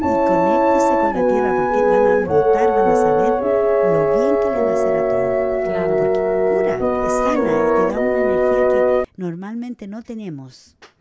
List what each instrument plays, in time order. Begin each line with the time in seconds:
0.00 tuba C#4, horn E4 C#5, flute A5
1.12 tuba B3, horn F#4 B4, flute G#5
1.69 horn G#4
2.24 tuba A3, horn A4 C#5, flute F#5
2.84 tuba B3
3.39 tuba C#4, horn G#4, flute E5
4.53 tuba A#3, horn F#4
5.65 tuba F#3, horn A#4
6.79 tuba B3, horn B4, flute D#5
7.34 horn E4 A#4, flute C#5
7.92 horn F#4 B4, flute D#5